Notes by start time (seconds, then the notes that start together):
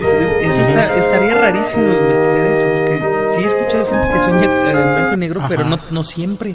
0.00 G3 A#3 A#4 D#5
0.23 G#3 A4
0.42 C4 D#4 G4
0.68 A#3
0.86 G#3 C5 F5
1.28 A#3 D4 A#4
1.53 D#5
1.71 D#3 A#3 G4
3.00 G3 D#4 A#4
3.42 G#3 G#4 C5
3.66 A#3
3.86 C4 D#4 G#5
4.09 D4 F4
4.30 D#4 G4 G5
4.71 D4 G#4 F5
4.95 C4